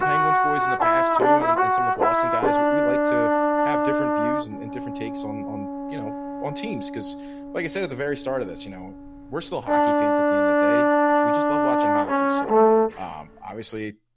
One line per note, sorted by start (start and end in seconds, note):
0.00 0.81 F#4
0.81 1.21 E4
1.22 1.41 D4
1.41 1.57 E4
1.57 1.97 F#4
2.03 2.43 E4
2.44 4.44 D4
4.44 9.67 C#4
9.67 12.07 D4
12.07 12.47 C#4
12.49 12.89 A3